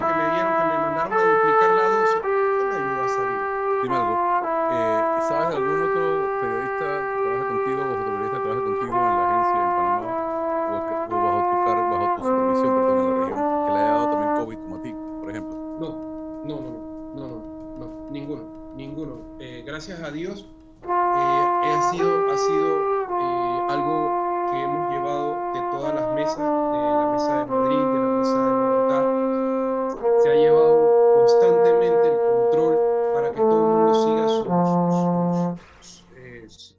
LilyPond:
\new Staff \with { instrumentName = "trombone" } { \time 4/4 \tempo 4 = 54 e'4 a'4 g'4. f'8 | e'4 g'2. | f'4 e'4 f'4 c'4 | d'4 dis'2.~ |
dis'2~ dis'8. f'4 g'16~ | g'8. f'2~ f'8 dis'8 d'16~ | d'8. c'2~ c'16 ais4~ | ais2 a4 f4 | }